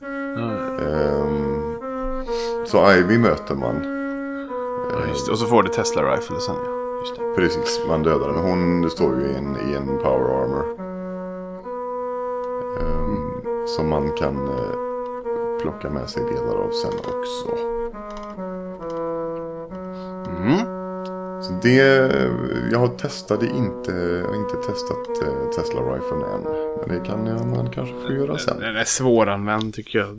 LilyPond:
\new Staff \with { instrumentName = "bassoon" } { \time 4/4 \tempo 4 = 67 cis'8 c'8 ais4 c'8 ais8 gis4 | cis'4 b4 ais4 b4 | ais4 b4 fis8 gis8 ais4 | fis4 b2 ais4 |
b4 ais8 gis8 ais4 b8 ais8 | gis8 fis8 e4 fis2~ | fis2 b,4 b4 | ais4 b8 dis8 fis4 b,4 | }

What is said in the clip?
Ja. Um, så Ivy möter man. Ja, just. Och så får du Tesla Rifle sen ja. Just det. Precis, man dödar den. Hon står ju i en, i en power armor. Um, mm. Som man kan uh, plocka med sig delar av sen också. Mm. Så det, jag har testade inte, jag har inte testat uh, Tesla Rifle än. Men det kan man kanske få göra sen. Den är svåranvänd tycker jag.